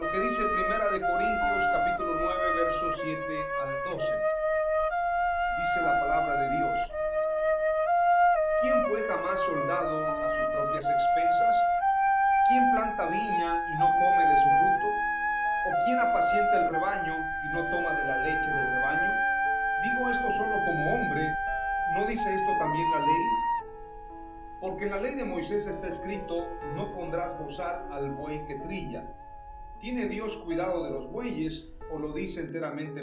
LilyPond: \new Staff \with { instrumentName = "flute" } { \time 4/4 \tempo 4 = 61 dis''4 f''4 dis''4 cis''4 | dis''4 f''2 dis''4 | f''8 dis''8 cis''4 dis''4 f''4 | g''4 gis''4 g''4 gis''4 |
f''4 g''2.~ | g''2~ g''8 gis''8 ais''4 | gis''1~ | gis''1 | }